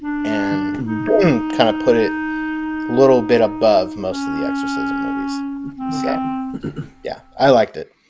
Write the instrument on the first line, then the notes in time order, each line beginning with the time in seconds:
clarinet
0.00 D4
0.84 D#4
4.08 C#4
5.75 C4